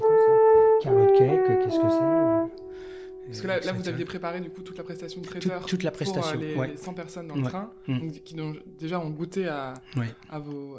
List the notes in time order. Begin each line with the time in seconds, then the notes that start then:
0.00 A4
0.87 G4
1.28 F#4
1.69 E4
2.50 F#4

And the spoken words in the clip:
quoi ça? Carrot Cake, qu'est-ce que c'est euh, parce que là, là, vous aviez préparé du coup toute la prestation de traiteur toute, la prestation, pour euh, les, 100 personnes dans le train, mm. donc, qui ont, déjà ont goûté à, à, vos,